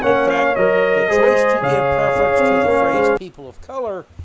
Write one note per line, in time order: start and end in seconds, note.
0.00 0.55 A#3
0.00 0.55 C#4
0.00 1.05 C#5
0.00 0.28 F#5
0.29 0.55 F5
0.55 1.09 F#3
0.55 1.08 A#4
0.55 1.60 D#5
1.08 1.61 G#3
1.08 2.66 G#4
1.08 1.60 C5
1.60 2.14 C#3
1.60 2.92 C#5
1.60 3.17 F5
2.14 2.37 C#4
2.37 2.63 C4
2.65 2.91 A#3
2.65 3.17 C#4
2.92 3.17 G#3
2.92 3.17 C5